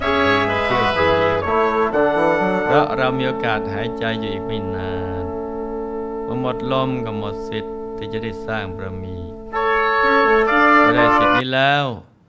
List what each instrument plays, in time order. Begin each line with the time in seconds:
0.00 bassoon C#4, trombone G#4, oboe C#5, trumpet E5
0.46 bassoon G#3, oboe B4
0.69 trombone F#4
0.94 bassoon E3, trombone G#4
1.41 bassoon A3, trombone E4, oboe A4, trumpet C#5
1.92 bassoon D3, trombone D4, trumpet F#5
2.15 bassoon E3
2.39 bassoon F#3
2.65 bassoon D3
2.84 bassoon A3, trombone C#4, trumpet E5
9.52 trombone A4, oboe C#5
10.02 bassoon C#4
10.23 bassoon A3
10.46 bassoon D4, oboe D5, trumpet F5
10.96 trombone F4, oboe A4, trumpet D5
11.21 oboe B4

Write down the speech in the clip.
ดื่มเที่ยวอย่างเดียวเพราะเรามีโอกาสหายใจอยู่อีกไม่นานเมื่อหมดลมก็หมดสิทธิ์ที่จะได้สร้างบารมีเมื่อได้สิทธินี้แล้ว